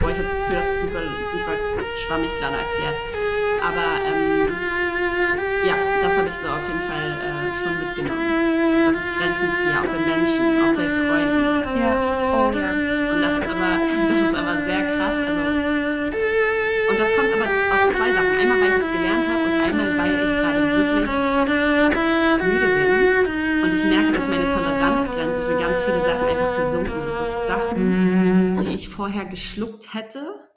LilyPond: \new Staff \with { instrumentName = "cello" } { \time 4/4 \tempo 4 = 67 g'4 gis'4 ais'4. gis'8 | g'4 f'4 g'4 f'4~ | f'4 e'4 f'4 e'4 | d'4 c'4 d'4 e'4 |
d'2 a'4. g'8 | fis'4 e'4 d'4. cis'8 | d'8 e'8 fis'4 dis'4 cis'4 | b2 ais4 fis4 | }